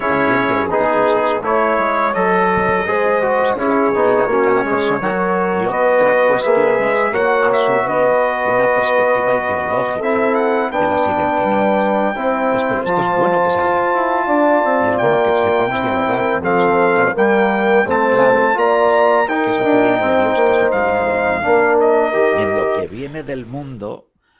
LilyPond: <<
  \new Staff \with { instrumentName = "trumpet" } { \time 4/4 \tempo 4 = 84 cis''4 gis'4 cis''4 dis''4~ | dis''4 cis''2. | dis''4 e''4 fis''8 e''8 dis''4~ | dis''2 e''8 fis''8 g''4~ |
g''2 a''2~ | a''4 g''2 f''4 | g''4 a''4 ais''4 g''4~ | g''4 f''4. dis''4. | }
  \new Staff \with { instrumentName = "horn" } { \time 4/4 gis'2 cis''2 | c''4 gis'4 fis'8 gis'8 ais'4 | b'2 cis''4 b'4~ | b'2 a'4 b'4~ |
b'4 c''2. | d''2 c''8 ais'8 a'4 | ais'4 c''4 d''4 ais'4 | c''2 ais'2 | }
  \new Staff \with { instrumentName = "trombone" } { \time 4/4 e'4 dis'4 e'4 a'4 | gis'8 fis'8 e'8 dis'8 cis'4 fis'4~ | fis'4 gis'4 fis'2~ | fis'2 e'4 d'4~ |
d'4 e'4 f'2~ | f'2 e'4 c'4 | ais4 c'4 f'4 dis'4~ | dis'2 d'4 g'4 | }
  \new Staff \with { instrumentName = "bassoon" } { \time 4/4 cis'4 b4 a8 gis8 fis4 | gis4 cis'8 b8 ais8 gis8 fis4 | b4 ais8 gis8 ais4 b4~ | b2 c'4 b4 |
g4 c'4 f4 f'8 e'8 | d'8 c'8 ais4 c'4 f4 | g4 a4 ais4 dis'8 d'8 | c'8 ais8 gis4 ais4 dis4 | }
>>